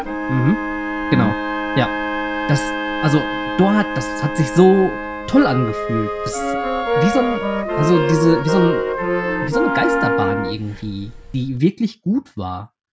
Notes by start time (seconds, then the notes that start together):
0.00 G#3 D#4 C5
0.06 G#5
5.28 G#4 D#5
6.32 C#4 C#5 F5
6.61 C4
6.84 A#3 A#4
7.12 G#3
7.40 G3 D#5
7.65 A3 F4 C5
7.92 A#3 C#5
8.15 A#4
8.44 D#3 F#4 C5
8.97 F3 F4 A4
9.23 D#4
9.49 A#3 C#4 F4 A#4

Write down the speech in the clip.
Mhm. Genau. Ja. Das, also dort, das hat sich so toll angefühlt. Das, wie so ein, also diese, wie so ein, wie so eine Geisterbahn irgendwie, die wirklich gut war.